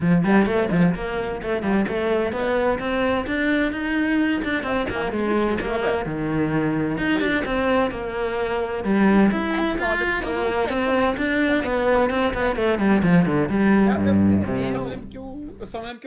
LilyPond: \new Staff \with { instrumentName = "cello" } { \time 4/4 \tempo 4 = 129 f8 g8 a8 f8 ais4 a8 g8 | a4 b4 c'4 d'4 | dis'4. d'8 c'8 ais8 gis4 | ais4 dis2 dis'8 d'8 |
c'4 ais2 g4 | e'4 f'4 ais4 c'4 | d'4 b4 c'8 b8 a8 g8 | f8 d8 g4 g,4 c4 | }